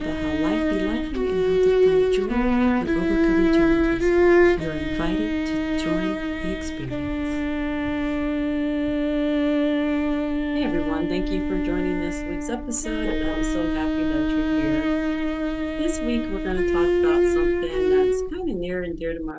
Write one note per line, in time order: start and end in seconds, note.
0.00 1.14 D#4
1.14 2.29 F#4
2.29 2.86 B3
2.86 4.00 E4
4.00 4.57 F4
4.59 6.88 D#4
6.88 12.83 D4
12.83 16.54 D#4
16.55 17.70 F4
17.71 18.28 F#4